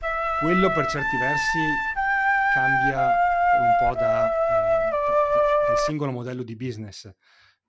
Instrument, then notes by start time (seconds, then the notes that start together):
flute
0.01 E5
0.96 A5
1.95 G5
2.94 F5
3.94 E5
4.91 D5